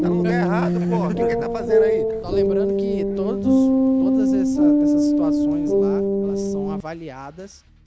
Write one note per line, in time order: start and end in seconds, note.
0.00 1.13 F3
1.16 1.67 A#3
1.67 2.24 A3
2.31 3.43 G3
3.43 4.55 C4
4.55 5.67 D4
5.67 6.80 G3